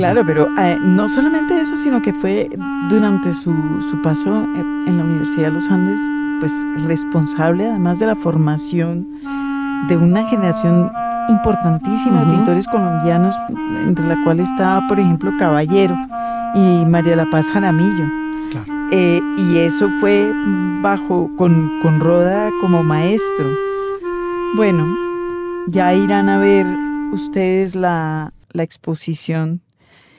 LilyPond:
\new Staff \with { instrumentName = "clarinet" } { \time 4/4 \tempo 4 = 70 d'2. cis'4 | d'1~ | d'2~ d'8. cis'4 a16~ | a8. ais4 c'4 ais4 dis'16~ |
dis'16 d'8 c'4 d'8 c'8 ais4 dis'16~ | dis'4.~ dis'16 d'2~ d'16~ | d'4 dis'4 f'4 g'4 | f'2 d'2 | }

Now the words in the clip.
Claro, pero eh, no solamente eso, sino que fue durante su, su paso eh, en la Universidad de los Andes, pues responsable además de la formación de una generación importantísima de pintores colombianos, entre la cual estaba, por ejemplo, Caballero y María La Paz Jaramillo. Claro. Eh, y eso fue bajo, con, con Roda como maestro. Bueno, ya irán a ver ustedes la, la exposición